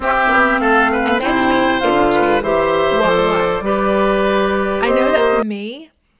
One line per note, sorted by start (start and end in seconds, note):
0.00 0.27 C4
0.00 1.21 C4
0.00 0.60 G4
0.00 0.58 E5
0.32 0.59 B3
0.58 1.20 A3
0.58 0.91 A4
0.58 1.19 F5
0.91 1.21 B4
1.21 1.81 C3
1.21 1.81 E4
1.21 2.12 C5
1.21 1.80 G5
1.80 2.41 D3
1.80 2.42 F4
1.80 2.40 F5
2.14 2.43 B4
2.41 3.01 E3
2.41 3.04 G4
2.41 3.64 C5
2.41 3.01 E5
3.01 3.60 F3
3.01 3.63 A4
3.01 4.83 D5
3.60 4.81 G3
3.60 5.43 G4
3.60 4.84 B4
4.84 5.14 C4
4.84 5.43 C5
4.84 5.43 D#5
5.14 5.43 A#3